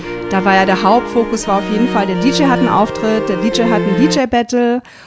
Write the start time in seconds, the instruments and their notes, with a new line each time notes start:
0.00 cello A#2, viola D4, violin F4 A#4
0.70 cello G#3
1.39 viola D#4, violin A#4 D#5
1.45 cello F#3
2.08 cello F3, viola F4
2.15 violin D5
2.79 cello D#3, viola G4, violin C5
3.50 cello F3, viola F4, violin A4
3.86 viola D#4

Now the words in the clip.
Da war ja der Hauptfokus war auf jeden Fall, der DJ hat einen Auftritt, der DJ hat einen DJ-Battle